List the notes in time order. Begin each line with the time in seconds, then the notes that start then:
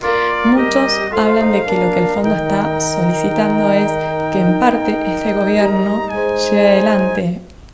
0.01 A#3 F4 A#4 D5
0.55 G3 G4 D#5
1.11 A3 F4 C5 F5
1.40 D#4
1.65 A#3 D4 A#4
2.20 D#3 D#4 G5
4.44 D#4
5.57 G3 A#5
6.09 G#3 C5 G#5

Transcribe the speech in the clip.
Muchos hablan de que lo que el fondo está solicitando es que en parte este gobierno lleve adelante